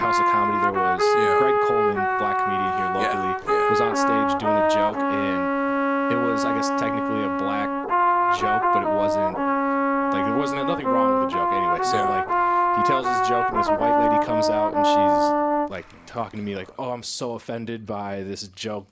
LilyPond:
\new Staff \with { instrumentName = "trombone" } { \time 4/4 \tempo 4 = 122 f'4. fis'8 gis'2 | fis'2. gis'4 | cis'4 dis'4 cis'2~ | cis'1 |
f'4 fis'8 f'8 dis'4 cis'4~ | cis'2 c'4 f'4 | fis'4 f'4. fis'4 f'16 dis'16 | d'4 dis'4 d'2 | }